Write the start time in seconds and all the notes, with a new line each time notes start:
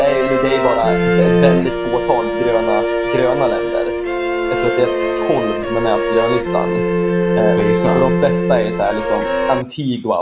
0.00 C4 G4 C5 E5
0.44 A#4
0.82 F3 F4 A4 F5
1.21 D#5
1.63 A#3 A#4 D5
4.03 A3 C5 F5
4.84 D#5
5.62 A#3 A#4 C#5
6.44 F3 A4 C5
8.82 A#3 A#4 C#5
9.24 C4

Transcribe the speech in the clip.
är, eller det är bara ett väldigt fåtal gröna, gröna länder. Jag tror att det är 12 som är med på grönlistan. Gissa? Och de flesta är så här liksom Antigua